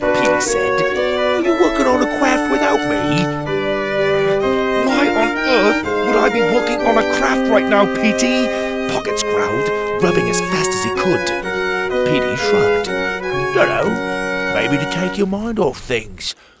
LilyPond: <<
  \new Staff \with { instrumentName = "violin" } { \time 4/4 \tempo 4 = 126 b'4 cis''4 d''4 e''4 | fis''2.~ fis''16 d''8.~ | d''4~ d''16 dis''4 f''4 g''8.~ | g''16 f''2 g''4 dis''8.~ |
dis''1~ | dis''4 gis''4 ais''4 gis''4 | fis''4 dis''4 f''4 fis''8. gis''16~ | gis''4 fis''2. | }
  \new Staff \with { instrumentName = "trumpet" } { \time 4/4 fis'4 cis''4. b'8 a'4~ | a'2.~ a'16 b'8.~ | b'4~ b'16 c''4 ais'4.~ ais'16~ | ais'16 c''4 ais'8 gis'8 g'4.~ g'16~ |
g'2. c''4~ | c''4 cis''2 b'4 | ais'4 b'2 ais'8. b'16 | cis''4 ais'2. | }
  \new Staff \with { instrumentName = "horn" } { \time 4/4 d'4 fis'2 e'4 | d'1~ | d'16 g'2 f'4 dis'8 d'16~ | d'16 dis'4 d'2 c'8.~ |
c'2. gis'4~ | gis'2 fis'4. f'8 | fis'2 gis'4 cis'8 fis'8~ | fis'8 f'8 cis'2. | }
  \new Staff \with { instrumentName = "tuba" } { \time 4/4 b4 ais4 b4 cis'4 | d'2~ d'16 d4 g8.~ | g4~ g16 c'4 d'4 dis'8.~ | dis'16 gis4 ais4 b4 c'8.~ |
c'2. gis4~ | gis4 f4 fis4 cis'4 | fis4 b4 gis4 fis4 | cis4 fis2. | }
>>